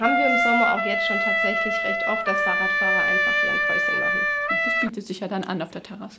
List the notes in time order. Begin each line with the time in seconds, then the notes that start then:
0.02 F5
0.76 E5
2.25 D5
4.48 E5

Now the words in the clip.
Haben wir im Sommer auch jetzt schon tatsächlich recht oft, dass Fahrradfahrer einfach hier ein Päuschen machen. Das bietet sich ja dann an auf der Terrasse.